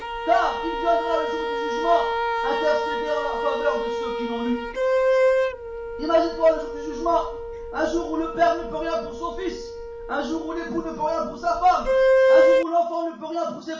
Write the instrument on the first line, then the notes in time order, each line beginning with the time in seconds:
violin
0.00 A#4
4.75 C5
5.52 A#4
11.85 C5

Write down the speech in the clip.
car il viendra le jour du jugement intercéder en la faveur de ceux qui l'ont lu. Imagine-toi le jour du jugement, un jour où le père ne peut rien pour son fils, un jour où l'époux ne peut rien pour sa femme, un jour où l'enfant ne peut rien pour ses